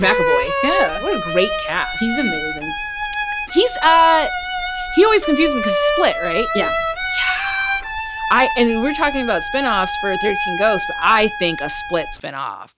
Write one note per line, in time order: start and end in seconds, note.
0.02 0.45 B4
0.45 0.89 C#5
0.89 1.73 D#5
1.73 2.60 F#5
2.60 3.47 G#5
3.49 5.22 F#5
5.22 6.09 D5
6.09 6.95 E5
6.95 7.38 F#5
7.38 7.81 G5
7.83 8.68 A5
8.68 12.15 G#5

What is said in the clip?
Same. McAvoy. Yeah. What a great cast. He's amazing. He's uh he always confused me because split, right? Yeah. Yeah. I and we're talking about spin-offs for 13 Ghosts, but I think a split spin-off